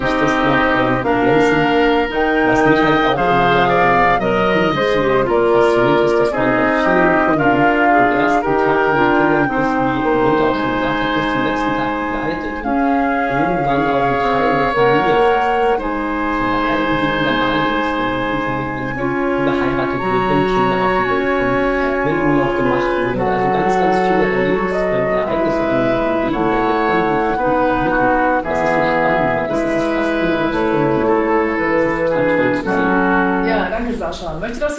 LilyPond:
<<
  \new Staff \with { instrumentName = "flute" } { \time 4/4 \tempo 4 = 57 dis''4 f''4 g''4 f''4 | dis''8 c''8 d''4 dis''4 f''4 | g''2 gis''2 | f''2 fis''4 gis''4~ |
gis''2. ais''4 | gis''2 fis''4 cis''8 dis''8 | e''4 fis''2 e''4~ | e''4 cis''4 b'4 a'4 | }
  \new Staff \with { instrumentName = "oboe" } { \time 4/4 g'4 ais'4. dis''8 c''8 d''8 | dis''4 ais'4 gis'8 g'8 f'4 | ais'4 c''2. | gis'4 cis''2 c''4~ |
c''2 cis''2~ | cis''4. b'8 a'2 | b'4 cis''4 b'8 fis'8 gis'4 | b'4. a'4 gis'8 fis'4 | }
  \new Staff \with { instrumentName = "clarinet" } { \time 4/4 dis'4 d'4 dis'4 gis'4 | ais'8 gis'16 g'16 f'4 dis'4 ais'8 gis'8 | g'8 f'8 dis'2. | cis'4 gis'4 ais'4 dis'4~ |
dis'2 f'4 fis'4~ | fis'4 f'4 fis'2 | e'2 dis'4 b4 | e'2~ e'8 d'8 cis'4 | }
  \new Staff \with { instrumentName = "bassoon" } { \time 4/4 c'4 ais4 dis4 f4 | fis8 gis8 ais4 c'4 d'4 | dis'8 d'8 c'8 ais8 gis2 | cis'4. c'8 ais4 gis4~ |
gis2 cis'4 fis4 | cis'4 cis4 fis2 | gis4 a4 b4 e4 | gis4 a4 e4 fis4 | }
>>